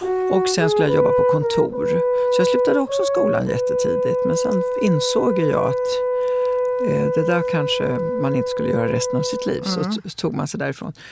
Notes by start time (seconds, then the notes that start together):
0.01 F#4
0.57 G#4
0.86 B4
1.41 A#4
1.72 B4
2.86 C#5
3.45 B4